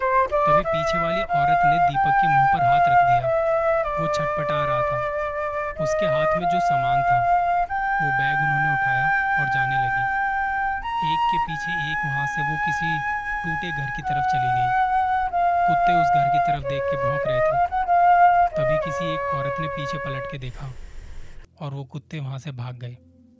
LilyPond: \new Staff \with { instrumentName = "flute" } { \time 4/4 \tempo 4 = 94 c''8 d''8 e''4 f''4 g''4 | f''4 e''4 d''2~ | d''4 dis''4 f''2 | g''1~ |
g''4 ais''4 gis''2~ | gis''2 fis''2 | f''2 cis''4 dis''8 f''16 fis''16 | f''4 dis''8 cis''2~ cis''8 | }